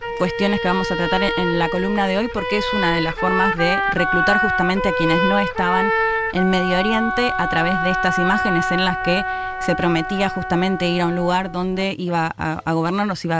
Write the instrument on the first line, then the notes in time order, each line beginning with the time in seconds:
oboe
0.01 A#4
2.35 B4
3.16 A4
3.57 G4
3.95 F#4
4.75 B4
5.54 A4
6.35 F#4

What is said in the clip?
cuestiones que vamos a tratar en, la columna de hoy porque es una de las formas de reclutar justamente a quienes no estaban en Medio Oriente a través de estas imágenes en las que se prometía justamente ir a un lugar donde iba a, a gobernar o se iba